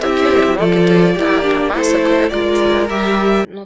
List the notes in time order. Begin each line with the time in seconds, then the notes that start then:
0.00 C4 E4 G4 E5
0.57 F3 F4 A4 D5
1.14 A#3 E4 G4
1.42 D4
1.73 A3 E4 A4 C5
2.29 G#3 F4 A#4 D5
2.89 G3 G4 E5